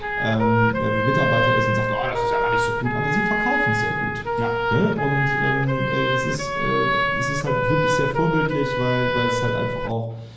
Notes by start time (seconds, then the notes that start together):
0.00 G#4
0.39 A#4
0.73 C5
2.13 A#4
2.84 G#4
4.25 A#4
4.96 G#4
5.67 C5
6.38 C#5
7.45 B4
8.14 A#4
8.49 B4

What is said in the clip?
ähm, ähm, Mitarbeiter ist und sagt, oh, das ist ja gar nicht so gut, aber sie verkaufen es sehr gut. Ja. Ne? Und ähm, äh, das, ist, äh, das ist halt wirklich sehr vorbildlich, weil, weil es halt einfach auch,